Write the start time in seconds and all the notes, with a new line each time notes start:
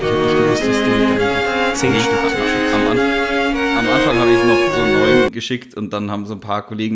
0.00 D#3 A#3 F#4 D#5
0.59 G#3 C4 G#4
1.17 C#4 F5
1.45 C4
1.75 A#3 A#4 F#5
2.33 C4 D#4 G#4
2.94 C#4 F5
3.52 A#3 A#4 F#5
3.81 D#4 C5
4.10 F4 C#5 G#5
4.66 D#3 F#4 F#5
4.99 C5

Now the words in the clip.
Ich habe nicht gewusst, dass du dann auch zehn nee, Stück zurückschickst. Am, Anfang am Anfang habe ich noch so neun geschickt und dann haben so ein paar Kollegen